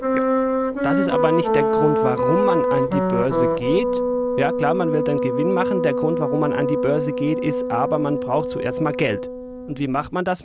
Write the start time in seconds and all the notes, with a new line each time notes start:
0.00 C4
0.74 C#4
1.08 B3
1.43 A3
2.14 B3
2.90 F#3
3.29 E3
3.58 B3